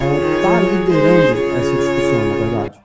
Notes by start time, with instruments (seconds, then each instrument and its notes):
0.00 cello C#3, viola F4, violin G#4 C#5
0.21 cello D#3
0.44 cello F3
0.67 cello F#3
0.86 cello G#3, viola D#4, violin C5
1.34 cello C#3, viola F4, violin C#5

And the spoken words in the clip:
está uh, liderando essa discussão, na verdade.